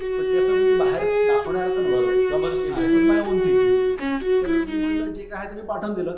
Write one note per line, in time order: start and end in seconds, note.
0.00 0.95 F#4
0.97 1.44 G#4
1.44 2.75 F#4
2.76 3.23 E4
3.25 3.97 F#4
3.99 4.21 C#4
4.21 4.45 F#4
4.46 4.67 E4
4.67 5.15 D#4